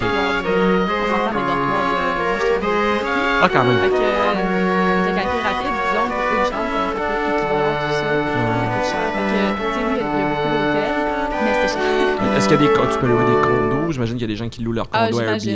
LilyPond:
<<
  \new Staff \with { instrumentName = "oboe" } { \time 4/4 \tempo 4 = 138 f''4 dis''2 cis''4~ | cis''2 dis''4 f''4 | fis''4 dis''4 cis''2 | dis''4 cis''4 d''4 e''4 |
fis''1~ | fis''4 e''2 fis''4~ | fis''2 g''4 fis''4 | e''2 d''2 | }
  \new Staff \with { instrumentName = "viola" } { \time 4/4 cis''2 c''4 gis'4~ | gis'4 ais'4 c''4 cis''4 | fis'4. gis'8 ais'2 | b'4 cis''4 b'4 a'4~ |
a'1 | b'2 a'2~ | a'2 b'4 fis'4 | b'4 a'8 g'8 fis'2 | }
  \new Staff \with { instrumentName = "trombone" } { \time 4/4 gis'4 ais'4 gis'8 fis'8 f'4~ | f'4. g'8 gis'2 | cis'4 dis'8 e'16 f'16 fis'2~ | fis'2. e'4 |
d'1~ | d'2 cis'4 d'4~ | d'1~ | d'4 cis'4 a2 | }
  \new Staff \with { instrumentName = "cello" } { \time 4/4 cis'4 fis4 gis4 cis4 | cis'8 c'8 ais4 gis4 cis'4 | ais4 b4 fis2 | b4 ais4 b4 cis'4 |
d'4 d2 d'8 cis'8 | b8 a8 g4 a4 d4~ | d4 d'8 cis'8 b4 a4 | g4 a4 d2 | }
>>